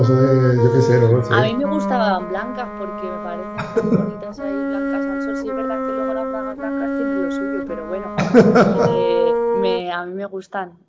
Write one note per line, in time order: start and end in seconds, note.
0.00 0.55 C4
0.56 1.10 A#3
1.10 1.62 G#3
1.62 2.16 G3
2.16 4.34 G#3
4.36 5.45 C#4
5.45 6.55 C4
6.57 7.66 C#4
7.67 8.73 G#3
8.73 9.80 A#3